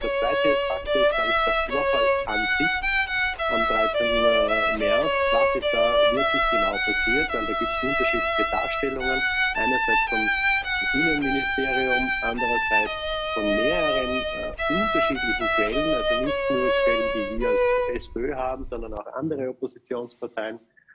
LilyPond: \new Staff \with { instrumentName = "violin" } { \time 4/4 \tempo 4 = 107 cis''4. d''8 e''4 cis''4 | fis''4 g''8 fis''8 e''4 d''4 | e''8 d''8 cis''4 d''4 e''4 | fis''4 e''2. |
fis''4 a''4 g''4 fis''4 | g''2 a''4 dis''4~ | dis''2 e''4 fis''8 e''8 | dis''4 cis''2 b'4 | }